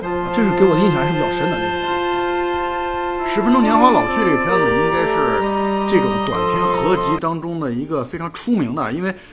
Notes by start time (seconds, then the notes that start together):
0.00 F3 F4 C5 A5
1.85 F4
3.18 E4
3.60 D4 D5
4.06 C4
4.47 A#3 G4 A#5
4.95 A3
5.38 G3 D#5
6.30 F3 A4 C6
6.74 A#5
6.95 C6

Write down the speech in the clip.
啊，这是给我的印象还是比较深的那个片子啊。十分钟年华老去这个片子应该是这种短片合集当中的一个非常出名的，因为